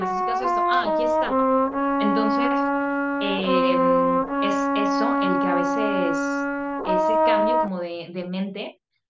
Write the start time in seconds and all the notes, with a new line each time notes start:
0.00 F#4
0.43 F4
0.84 D#4
1.28 C4
1.71 C#4
3.42 C4
4.26 C#4
6.86 D#4